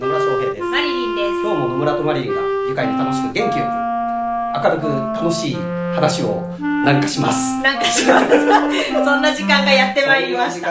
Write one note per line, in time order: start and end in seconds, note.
0.00 0.56 G4
0.57 2.25 F4
2.25 2.77 G4
2.77 3.33 C4
3.37 4.77 A#3
4.79 5.47 A3
5.47 6.58 F3
6.58 7.12 D4
7.12 7.68 C4
7.73 7.99 A#3
7.99 8.27 C4
8.27 8.83 D4
8.86 9.35 C4
9.35 9.92 G3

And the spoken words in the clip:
野村翔平です。マリリンです。今日も野村とマリリンが愉快に楽しく元気よく明るく楽しい話をなんかします。なんかします。そんな時間がやってまいりました。